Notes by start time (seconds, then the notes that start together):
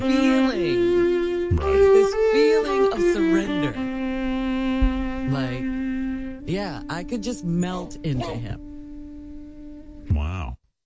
0.00 C4
0.52 F4
1.61 G4
2.12 A4
2.66 G4
2.96 F4
3.17 E4
3.46 D4
3.74 C4
6.39 D4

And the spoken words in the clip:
Feeling. Right. It's this feeling of surrender. Like, yeah, I could just melt into him. Wow.